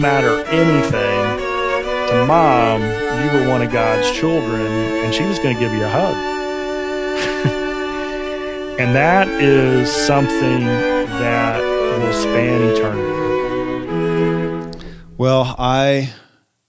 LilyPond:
<<
  \new Staff \with { instrumentName = "violin" } { \time 4/4 \tempo 4 = 130 fis''4 e''4 d''4 cis''4 | d''4 e''4 fis''2 | gis''4 a''2.~ | a''1~ |
a''2. g''4~ | g''4 fis''8 g''8 a''4 g''4 | fis''8 e''8 d''4 e''8 d''8 cis''4 | b'2 gis'2 | }
  \new Staff \with { instrumentName = "violin" } { \time 4/4 a'4 ais'4 b'4 cis''4 | b'4 a'2. | b'4 cis''2. | d''1~ |
d''1 | a'2. b'4 | cis''4 b'2 a'4 | fis'2 e'2 | }
  \new Staff \with { instrumentName = "viola" } { \time 4/4 d'4 e'4 fis'2~ | fis'4 e'4 d'2~ | d'4 e'2. | fis'1~ |
fis'1 | e'4 d'4 e'4 d'4 | cis'4 fis'4 e'2 | fis'4 dis'4 b2 | }
  \new Staff \with { instrumentName = "cello" } { \time 4/4 d'4 cis'4 b4 ais4 | b4 cis'4 d'2 | b4 a2. | d'1~ |
d'2. b4 | cis'4 d'4 cis'4 b4 | ais4 b8 a8 gis4 a4 | dis4 b,4 e2 | }
>>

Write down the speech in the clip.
matter anything. To mom, you were one of God's children, and she was going to give you a hug. and that is something that will span eternity. Well, I